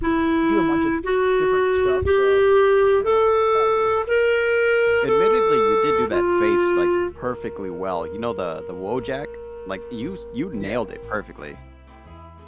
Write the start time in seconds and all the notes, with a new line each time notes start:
0.01 E4
1.04 F#4
2.04 G4
3.03 A4
4.07 A#4
5.07 A4
6.10 F4
7.10 A#4